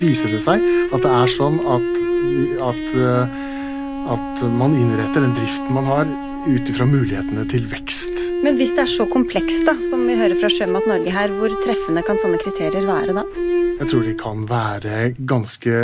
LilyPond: \new Staff \with { instrumentName = "viola" } { \time 4/4 \tempo 4 = 135 dis'4 f'4 fis'4 f'4~ | f'2 dis'4 cis'4~ | cis'1~ | cis'1~ |
cis'2 f'2~ | f'4 e'4 f'2 | a'4 g'2 a'4 | g'2 f'4 e'4 | }